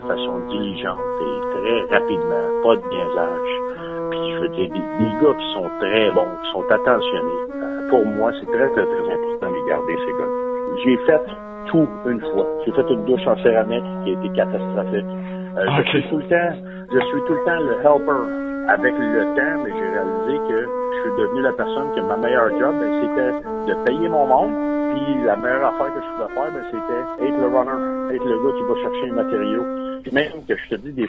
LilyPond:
\new Staff \with { instrumentName = "bassoon" } { \time 4/4 \tempo 4 = 64 b,4 b4 ais4 b4 | e4 dis'4 e'4 b4 | cis'4 ais4 b2 | gis4 dis8 e8 fis2~ |
fis2 b4 cis'4 | d'4 a4 b4 a4 | d'4 a4 d'4 e'4 | f'8 e'8 d'8 c'8 b4 c'4 | }